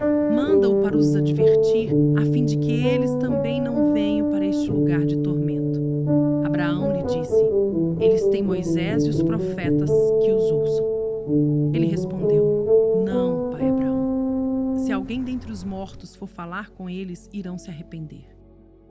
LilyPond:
\new Staff \with { instrumentName = "tuba" } { \time 4/4 \tempo 4 = 128 d'4 g4 d4 a4 | d2 b4 cis'4 | d'2 d2~ | d4 d'4. cis'8 b8 a8 |
g8 e8 a8 g8 fis8 e8 d8 e8 | fis8 d8 a2. | d4 e8 fis8 gis4 a4 | b4 c'2. | }